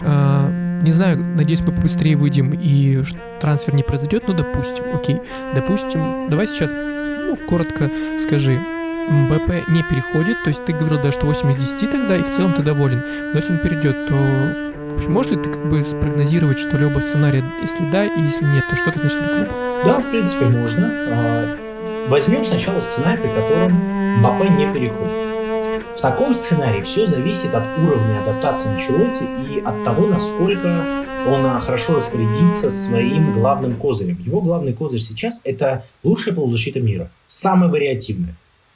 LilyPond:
\new Staff \with { instrumentName = "cello" } { \time 4/4 \tempo 4 = 57 f2. ais4 | b4 c'4 d'4 dis'4 | e'4 f'4 b4 cis'4 | d'2 d4. d'8~ |
d'8 e'4 f'8 d'8 b8 cis'8 d'8~ | d'8 a4 ais8 a8 g4 a8~ | a8 ais4 c'2~ c'8 | gis4 cis'8 c'8 ais8 gis8 g4 | }